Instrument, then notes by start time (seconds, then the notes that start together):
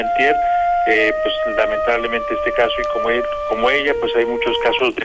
flute
0.00 F5
0.95 D#5
1.93 D5
3.86 A#4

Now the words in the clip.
antier eh, pues lamentablemente este caso y como, él, como ella, pues hay muchos casos de